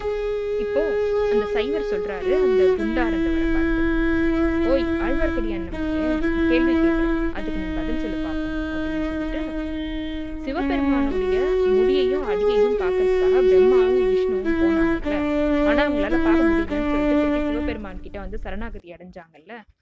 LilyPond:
\new Staff \with { instrumentName = "viola" } { \time 4/4 \tempo 4 = 108 gis'1 | fis'4 e'2.~ | e'2~ e'16 dis'4 e'8.~ | e'4~ e'16 dis'2~ dis'8.~ |
dis'2. cis'4 | fis'2 gis'4 fis'4~ | fis'2 e'4 d'4~ | d'4 e'4 d'2 | }